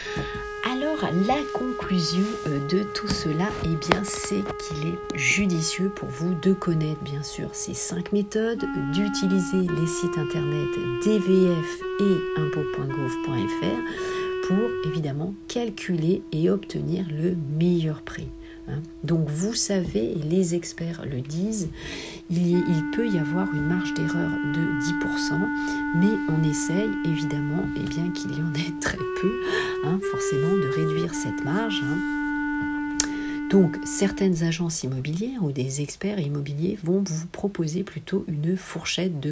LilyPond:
\new Staff \with { instrumentName = "clarinet" } { \time 4/4 \tempo 4 = 56 gis'1~ | gis'1 | cis'4 f'2 fis'4 | e'4 fis'4 e'2~ |
e'1~ | e'4 d'2.~ | d'2. fis'4 | g'4 d'2. | }